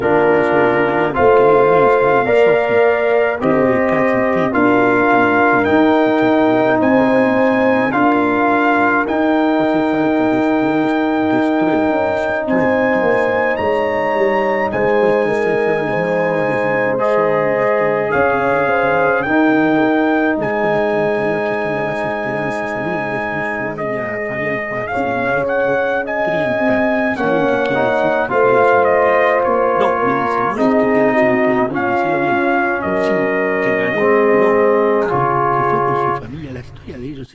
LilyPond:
<<
  \new Staff \with { instrumentName = "trumpet" } { \time 4/4 \tempo 4 = 53 ais'4 f''2 dis''4 | f''4 g''4 gis''4 f''4 | g''2. gis''4 | ais''4 gis''2 dis''4 |
f''4 g''4 gis''2~ | gis''4 dis''4 f''8 fis''8 gis''4 | fis''4 f''8 dis''8 cis''4 dis''4 | f''4 dis''2 cis''4 | }
  \new Staff \with { instrumentName = "horn" } { \time 4/4 f'4 c''4 d''4 c''4 | ais'2 c''4 ais'4~ | ais'2. c''4 | cis''4 c''8 ais'8 c''2 |
cis''8 c''8 ais'4 c''2~ | c''2 cis''4 dis''4 | cis''4 c''4. ais'8 gis'8 fis'8 | f'4 ais'4 gis'2 | }
  \new Staff \with { instrumentName = "trombone" } { \time 4/4 d'4 f'4 ais'4 g'4 | f'4 dis'2 f'4 | dis'1~ | dis'2. gis'4~ |
gis'4 dis'2.~ | dis'4 gis'2. | cis'8 dis'8 f'2 dis'4 | cis'2 c'4 f'4 | }
  \new Staff \with { instrumentName = "tuba" } { \time 4/4 ais4 a4 ais4 c'4 | d'4 dis'4 c'4 d'4 | dis'2~ dis'8 cis'8 c'8 ais8 | gis8 g8 gis2. |
cis'4 dis'4 gis2~ | gis2 cis'4. c'8 | ais4 a4 ais4 c'4 | cis'4 fis4 gis4 cis4 | }
>>